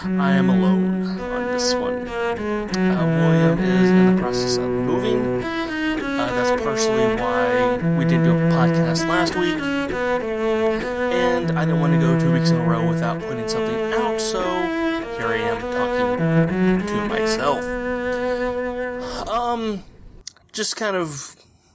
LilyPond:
\new Staff \with { instrumentName = "cello" } { \time 4/4 \tempo 4 = 100 fis2 b4. ais8 | gis8 fis8 e4 fis4 b,4~ | b,4 e'8 dis'8 cis'8 b8 a4 | b4 e2 e'8 dis'8 |
cis'8 b8 a4 b4 e4~ | e2 a2 | e'4 ais4 b4 e8 fis8 | gis8 a8 b2. | }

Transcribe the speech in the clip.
I am alone on this one. Uh, William is in the process of moving. Uh, that's partially why we didn't do a podcast last week and I didn't want to go two weeks in a row without putting something out, so here I am talking to myself. Um, just kind of